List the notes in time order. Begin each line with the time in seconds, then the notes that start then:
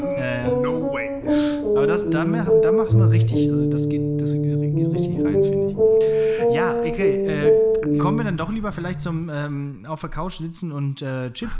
0.00 C#4
0.44 B3
0.81 C#4
1.26 D4
1.63 G#3
2.04 E3
2.46 A3
2.89 A2
3.31 D3
4.73 E3
4.93 F3
5.15 D3
5.32 G3
5.77 A3
6.38 A#3
6.98 G3
7.42 A3
7.82 D3